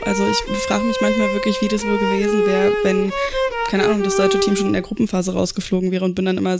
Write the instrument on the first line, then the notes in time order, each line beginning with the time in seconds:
violin
0.00 A#4
0.46 C5
1.79 A#4
2.20 G#4
3.09 C#5
3.31 C5
3.50 A#4
3.76 G#4
3.98 G4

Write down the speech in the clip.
Also ich frage mich manchmal wirklich, wie das wohl gewesen wäre, wenn keine Ahnung, das deutsche Team schon in der Gruppenphase rausgeflogen wäre und bin dann immer